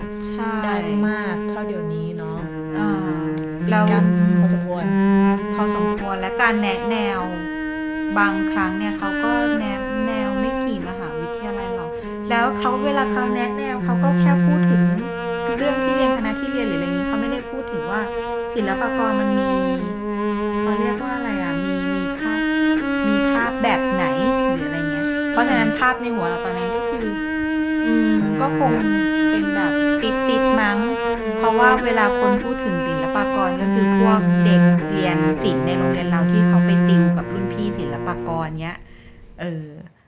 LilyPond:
\new Staff \with { instrumentName = "cello" } { \time 4/4 \tempo 4 = 50 gis2 dis4 f4 | g8 gis8 ais4 dis'4. d'8 | c'4 ais4 gis4. f8~ | f8 ais8 c'8 cis'4 ais4 c'8~ |
c'8 gis4 cis'4 dis'8 cis'8 c'8~ | c'8 d'4 ais4 dis'4 dis8 | dis'8 d'8 c'8 ais8 a8 b8 c'4 | g8 f8 dis8 c8 f4 ais,4 | }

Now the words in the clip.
ใช่ได้มากเท่าเดี๋ยวนี้เนาะอ่าปิดแล้วกันมพอสมควรพอสมควรและการแนะแนวบางครั้งเนี่ยเขาก็แนะแนวไม่กี่มหาวิทยาลัยหรอกแล้วเขาเวลาเขาแนะแนวเขาก็แค่พูดถึงเรื่องที่เรียนคณะที่เรียนหรืออะไรอย่างนี้เขาไม่ได้พูดถึงว่าศิลปากรมันมีเขาเรียกว่าอะไรอะมีมีภาพมีภาพแบบไหนหรืออะไรเงี้ย เพราะฉะนั้นภาพในหัวเราตอนนั้นก็คืออืมก็คงเป็นแบบติดติดๆมั้งอืมเพราะว่าเวลาคนพูดถึงศิลปากรก็คือพวกเด็กเรียนศิลป์ในโรงเรียนเราที่เขาไปติวกับรุ่นพี่ศิลปากรเนี้ยเออ